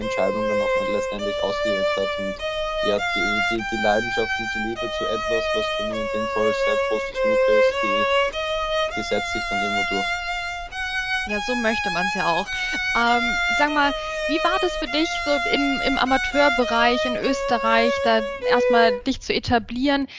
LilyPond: \new Staff \with { instrumentName = "violin" } { \time 4/4 \tempo 4 = 101 c''2 d''2 | dis''4 f''4 g''2 | dis''2 cis''2 | c''4 cis''4 dis''4 f''4~ |
f''2 fis''4 gis''4~ | gis''4 fis''4 f''4 dis''4~ | dis''4 f''2 fis''8 f''8 | dis''4 cis''2 b'4 | }